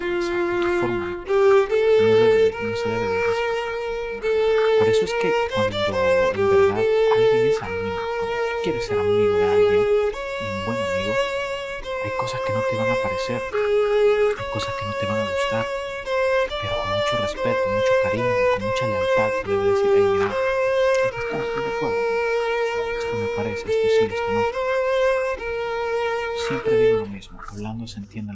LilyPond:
\new Staff \with { instrumentName = "violin" } { \time 4/4 \tempo 4 = 71 f'4. g'8 a'4 ais'4~ | ais'4 a'4 ais'8 c''16 d''16 c''8 g'8 | a'4 ais'4. gis'4. | cis''2 c''2 |
gis'4 cis''2 c''8 d''8~ | d''8 c''4 b'8 c''4 g'4 | c''4 ais'2. | a'8 ais'8 c''4 ais'4. a'8 | }